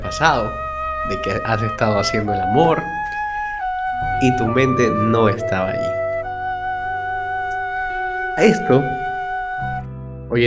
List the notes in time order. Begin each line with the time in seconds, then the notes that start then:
0.01 D#5
1.78 E5
2.25 F#5
2.69 G#5
3.59 F#5
4.46 D5
5.38 E5
6.22 F#5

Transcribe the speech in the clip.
pasado de que has estado haciendo el amor y tu mente no estaba allí? A esto hoy